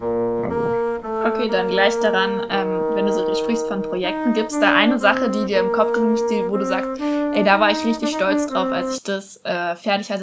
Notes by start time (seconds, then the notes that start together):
0.00 A#2
0.49 A#3
1.02 A3
1.47 A#3
2.50 D#3
4.02 D#4
4.50 D4
4.99 C4
5.52 A#3
6.51 C4
6.98 D4
7.51 D#4
8.00 D4
8.11 D#4
8.26 D4
8.49 C4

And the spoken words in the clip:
Also Okay, dann gleich daran, ähm, wenn du so sprichst von Projekten, gibt es da eine Sache, die dir im Kopf geblieben ist, die, wo du sagst, ey, da war ich richtig stolz drauf, als ich das äh, fertig hatte.